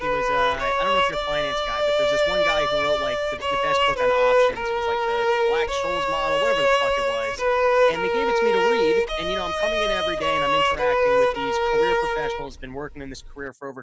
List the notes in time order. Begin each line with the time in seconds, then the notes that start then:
0.00 B4
0.59 C#5
1.12 D5
3.41 C#5
3.96 B4
4.55 A#4
5.68 C#5
7.38 B4
7.93 A#4
9.08 D#5
10.20 C#5
10.78 B4
11.34 A#4